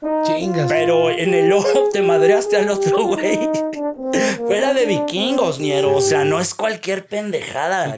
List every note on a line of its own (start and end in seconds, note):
0.02 0.40 D#4
0.40 1.21 F4
1.22 1.62 G4
1.62 1.92 G#4
1.92 2.42 G4
2.42 2.73 G#4
2.73 3.04 G4
3.04 3.13 F4
3.13 3.74 D#4
3.74 3.94 D4
3.96 4.35 C4
4.35 4.56 A#3
4.56 4.76 C4
4.78 5.14 D4
5.14 5.54 C4
5.58 6.39 G4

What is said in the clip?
Chingas. Pero en el lobo te madreaste al otro, güey. Fuera de vikingos, Niero. O sea, no es cualquier pendejada.